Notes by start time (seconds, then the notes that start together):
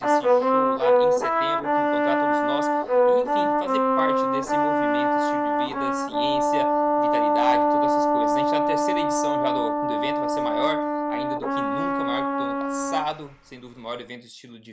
0.02 D4
0.23 B3
0.40 C4
0.80 B3
1.22 E4
1.64 D4
2.87 B3
3.25 D4
3.65 C4
4.47 D4
5.73 C#4
6.11 D4
11.44 C#4